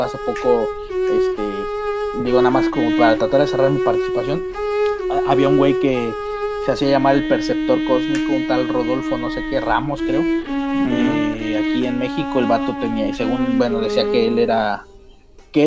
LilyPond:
\new Staff \with { instrumentName = "viola" } { \time 4/4 \tempo 4 = 132 gis'2 fis'4 gis'4~ | gis'4 fis'8 e'8 dis'4 fis'4~ | fis'2 gis'4 fis'4~ | fis'4 gis'2 dis'4~ |
dis'1~ | dis'2 e'4 cis'4 | d'4 dis'4 cis'2~ | cis'4 c'4 gis2 | }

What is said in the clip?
hace poco, este, digo nada más como para tratar de cerrar mi participación, ha- había un güey que se hacía llamar el perceptor cósmico, un tal Rodolfo, no sé qué, Ramos, creo. Eh, aquí en México el vato tenía, según, bueno, decía que él era, que